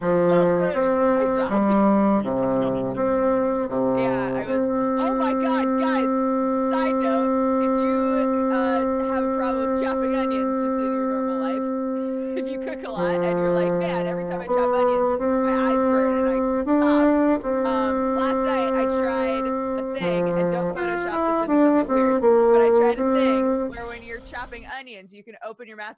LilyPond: \new Staff \with { instrumentName = "bassoon" } { \time 4/4 \tempo 4 = 81 f4 c'4 g4 c4 | c'4 c4 c'2~ | c'1~ | c'1~ |
c'4. f2 b8~ | b8 c'2 d'4 c'8~ | c'2. f4 | f'8 e'8 d'8 c'8 ais4 c'4 | }